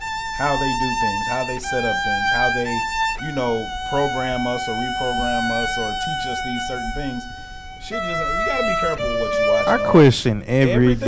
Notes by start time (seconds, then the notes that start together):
0.00 A5
1.62 G5
2.64 A5
3.18 F#5
7.91 E5
8.97 D5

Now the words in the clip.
how they do things, how they set up things, how they, you know, program us or reprogram us or teach us these certain things. Shit, just you got to be careful with what you watch. I question every Everything.